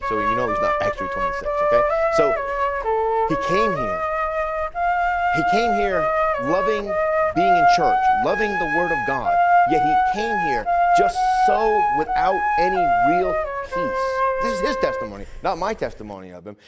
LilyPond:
\new Staff \with { instrumentName = "flute" } { \time 4/4 \tempo 4 = 127 cis''4 d''4 cis''4 d''4 | e''4 cis''4 a'4 cis''4 | dis''2 f''2~ | f''8 dis''4 cis''4 dis''4 f''8~ |
f''8 fis''4 gis''2 f''8~ | f''8 fis''4 gis''4 f''4 fis''8~ | fis''8 gis''4 fis''8 gis''4 f''4 | dis''8 cis''8 c''2. | }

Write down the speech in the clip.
So you know he's not actually 26, okay? So he came here. He came here loving being in church, loving the Word of God, yet he came here just so without any real peace. This is his testimony, not my testimony of him.